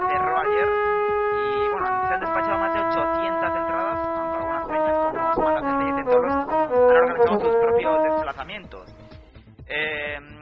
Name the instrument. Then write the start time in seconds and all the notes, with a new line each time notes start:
trombone
0.00 F#4
0.43 G#4
1.78 F#4
2.21 E4
4.69 D#4
5.14 E4
5.39 D#4
5.60 C#4
6.04 B3
6.24 C#4
6.50 D#4
6.69 B3
7.16 A#3
7.28 G#3
7.40 A#3
7.82 D#4